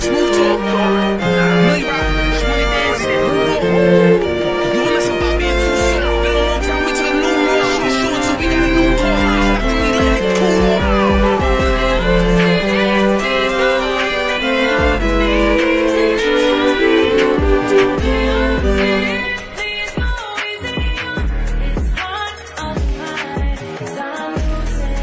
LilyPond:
<<
  \new Staff \with { instrumentName = "violin" } { \time 4/4 \tempo 4 = 100 d''4 dis''4 f''4 g''4 | f''4 dis''4 c''4 d''4~ | d''8 dis''8 f''4 d''4 g''4 | f''4 e''8 f''8 g''4 f''4 |
e''4 d''2 e''4 | d''2 e''8 f''8 g''4 | f''4 e''8 d''8 c''4 b'4 | a'4 g'4 c''4 d''4 | }
  \new Staff \with { instrumentName = "violin" } { \time 4/4 ais'2 c''8 d''8 dis''4 | d''4 c''8 ais'8 a'4 ais'4~ | ais'4 c''4 ais'4 g'4~ | g'2 c''4. b'8 |
c''2 b'4 c''4~ | c''4 b'4 c''4 d''4 | c''4 b'4. a'4 g'8~ | g'8 fis'8 g'4 a'4 g'4 | }
  \new Staff \with { instrumentName = "viola" } { \time 4/4 f'4 g'4 gis'4 ais'4~ | ais'8 gis'8 g'4 f'2~ | f'2. d'4~ | d'4 c'8 d'8 e'4 d'4 |
c'4 a'4 g'2 | a'4 g'2. | c'8 d'8 e'2 d'4 | e'8 d'4. c'4 b4 | }
  \new Staff \with { instrumentName = "cello" } { \time 4/4 ais8 gis8 g4 f4 dis4 | ais4 dis4 f4 ais4~ | ais4 a4 ais4 b4~ | b4 c'4 c4 g4 |
a4 fis4 g4 c'4 | f4 g4 c'4. b8 | a4 gis4 a4 b4 | c'4 b4 a4 g4 | }
>>